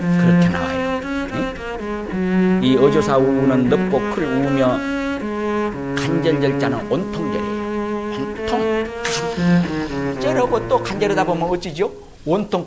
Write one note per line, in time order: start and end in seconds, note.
0.00 0.51 F3
0.51 1.02 C4
1.02 1.29 C#4
1.29 1.55 C4
1.56 1.79 A#3
1.79 2.05 G#3
2.12 2.63 F#3
2.63 3.13 G#3
3.13 3.65 C#3
3.67 3.91 F#3
3.91 4.16 G#3
4.16 4.43 A#3
4.44 4.69 C4
4.69 5.20 C#4
5.20 5.72 G#3
5.73 6.77 C#3
6.80 8.36 G#3
8.36 8.86 A3
8.86 9.37 A#3
9.37 9.63 F3
9.66 9.89 D#3
9.89 10.15 C#3
10.15 10.41 C3
10.43 10.94 A#2
10.94 11.46 D#3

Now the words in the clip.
그렇게 나와요. 응? 이 어조사우는 넓고 클 우며 간절절자는 온통절이에요. 온통. 간절하고 또 간절하다 보면 어찌죠? 온통